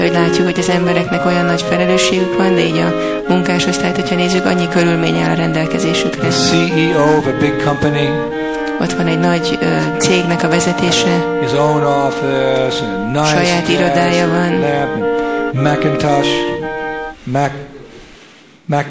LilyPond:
<<
  \new Staff \with { instrumentName = "clarinet" } { \time 4/4 \tempo 4 = 112 cis''4. dis''8 f''4 dis''4 | cis''4 dis''4 f''2~ | f''2~ f''8 dis''4 f''8~ | f''8 g''4 gis''2 g''8~ |
g''8 f''2.~ f''8~ | f''1~ | f''4 g''4 gis''4 g''4 | f''4 dis''4 ais''4 g''4 | }
  \new Staff \with { instrumentName = "horn" } { \time 4/4 gis'4 ais'8 c''8 cis''4 c''4 | ais'4 gis'2.~ | gis'2~ gis'8 g'4 gis'8~ | gis'8 ais'4 gis'4 ais'4.~ |
ais'8 a'4 ais'2~ ais'8~ | ais'1~ | ais'2 gis'4 ais'4~ | ais'8 gis'8 g'4 ais'2 | }
  \new Staff \with { instrumentName = "viola" } { \time 4/4 f'4 fis'4 gis'4. fis'8 | f'4 dis'4 cis'2~ | cis'2~ cis'8 ais4 c'8~ | c'8 cis'4 dis'4 ais4 dis'8 |
d'8 c'4 d'2~ d'8~ | d'1~ | d'4 dis'8 d'8 dis'2 | d'4 dis'4 f'4 dis'4 | }
  \new Staff \with { instrumentName = "bassoon" } { \time 4/4 cis'4 fis4 cis4 gis4 | ais4 c'4 cis'2 | cis4. cis'2 c'8~ | c'8 ais4 c'4 d'4 dis'8~ |
dis'8 f'4 ais2~ ais8~ | ais1~ | ais4 dis'4 c'4 ais8 gis8 | ais4 c'4 d'4 dis'4 | }
>>